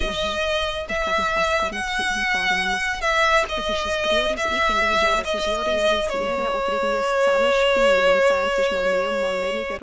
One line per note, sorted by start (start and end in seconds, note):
0.00 0.86 D#5
0.89 1.72 E5
1.72 3.01 F#5
3.01 3.44 E5
3.49 4.36 D#5
4.36 5.23 E5
5.24 6.09 D#5
6.09 9.78 C#5